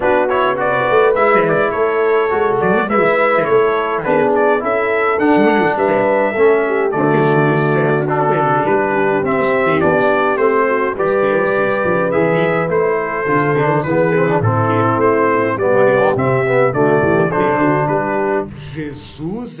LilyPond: <<
  \new Staff \with { instrumentName = "trumpet" } { \time 4/4 \tempo 4 = 104 b'8 cis''8 d''4 e''8 d''8 cis''4~ | cis''8 d''8 e''4 cis''4 b'8 d''8 | e''4 fis''4 e''2 | d''2 a'4 b'4 |
e''4 d''4 c''4 d''4~ | d''4 e''4 c''2 | b'4 a'4 c''4 d''4 | e''4 d''4 c''4 b'4 | }
  \new Staff \with { instrumentName = "horn" } { \time 4/4 fis'4 b'2 a'4~ | a'4 b'4 a'4 gis'4 | a'2 b'4 a'8 g'8 | fis'2. g'4~ |
g'2~ g'8 fis'8 b'4~ | b'2~ b'8 a'4. | gis'4 e'2 g'4~ | g'4 fis'8 g'8 a'8 fis'8 g'4 | }
  \new Staff \with { instrumentName = "trombone" } { \time 4/4 d'8 e'8 fis'4 e'2 | fis'4 e'2 d'4 | e'4 d'2 cis'4 | a2 d'2 |
c'4 d'4 c'4 g'4~ | g'4 gis'4 e'4 f'8 d'8 | b8 c'16 d'16 c'2 b4 | c'8 b8 a4 d'2 | }
  \new Staff \with { instrumentName = "tuba" } { \time 4/4 b4. a8 gis4 a4 | gis8 fis8 gis4 a4 b4 | cis'4 d'4 g4 a4 | d2. g4 |
c'4 b4 a4 g4~ | g8 f8 e4 a4 d4 | e4 a,4 a4 g4 | c4 d8 e8 fis8 d8 g4 | }
>>